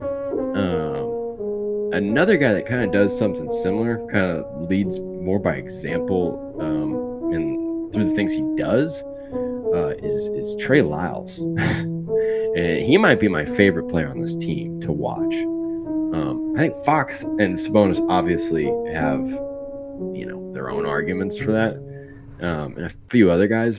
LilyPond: \new Staff \with { instrumentName = "tuba" } { \time 4/4 \tempo 4 = 87 cis'8 c'8 ais4 gis4 cis'4 | b4 ais4 cis'4 fis4~ | fis8 b8 cis'8 dis'8 b8 e'4 dis'8~ | dis'8 cis'4 b8 a8 gis4 fis8~ |
fis8 e4 a2 b8~ | b8 e4. e'4 dis'4 | cis'4 dis'4 e'4 ais8 c'8 | cis'4 fis4 gis4 cis4 | }